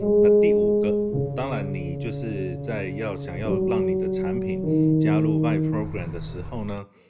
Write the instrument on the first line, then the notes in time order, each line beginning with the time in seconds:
tuba
0.00 G#3
1.13 C#3
3.47 F#3
4.63 D#3